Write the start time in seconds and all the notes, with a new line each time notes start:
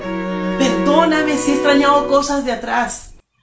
0.00 F#3 E4 A#4 C#5
0.28 D#4
0.56 E4
1.10 B2 D#4 F#4 B4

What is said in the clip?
Perdóname si he extrañado cosas de atrás.